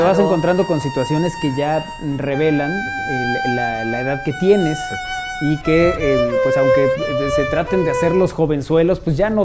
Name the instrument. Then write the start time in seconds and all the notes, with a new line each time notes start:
violin
0.00 A#5
2.31 G5
4.29 F#5
5.63 E5
6.00 D5
6.30 C5
6.97 D5
7.65 B4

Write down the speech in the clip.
vas encontrando con situaciones que ya revelan el- la, la edad que tienes y que, eh, pues aunque eh, se traten de hacer los jovenzuelos, pues ya no